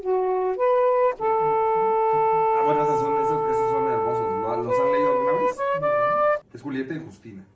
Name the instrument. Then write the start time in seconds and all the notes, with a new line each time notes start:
saxophone
0.00 F#4
0.56 B4
1.18 A4
4.66 B4
5.56 C#5
5.80 D5